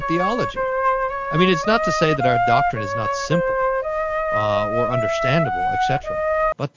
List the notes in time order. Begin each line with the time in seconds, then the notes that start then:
0.00 C#5
0.55 C5
1.09 C#5
1.63 D#5
2.18 F5
2.74 C#5
3.29 C5
3.82 D#5
4.90 E5
5.44 F#5
6.03 D#5